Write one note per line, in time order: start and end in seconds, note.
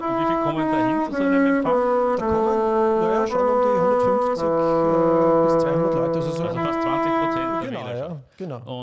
0.00 0.55 E4
0.55 1.10 D#4
1.11 1.63 C#4
1.63 2.18 B3
2.19 3.28 A3
3.29 4.36 B3
4.36 6.54 E3
6.55 7.64 E4